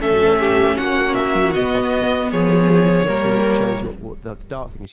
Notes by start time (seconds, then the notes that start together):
0.00 A3 C#4 A4 E5
0.39 G4
0.77 A#3 F#4 F#5
1.14 E5
1.54 B3 D#5
2.29 F3 G#4 C#5
3.06 G3 A#3 A#4